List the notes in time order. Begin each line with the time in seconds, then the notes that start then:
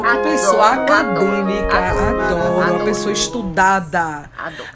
0.00 G#3 F4 C5 G#5
0.47 A#3 C#5 F#5
0.72 C4 D#4 D#5
0.94 C#4 G#4 F5
1.42 F#3 A#4 D#5
1.88 G#3 C4 G#4
2.17 F#4
2.36 C#3 G#3 F4 C#5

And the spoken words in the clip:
Olha que Adoro, pessoa acadêmica, adoro, adoro, uma adoro. pessoa estudada. Adoro.